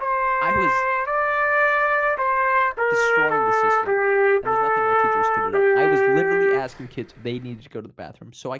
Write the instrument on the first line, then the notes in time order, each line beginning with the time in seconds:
trumpet
0.00 C5
1.06 D5
2.17 C5
2.77 A#4
3.30 A4
3.86 G4
4.45 A4
5.53 G4